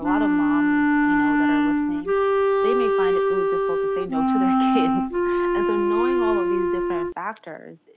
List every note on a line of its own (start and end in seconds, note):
0.00 2.03 D4
2.04 4.08 G4
4.08 5.09 C4
5.10 7.12 F4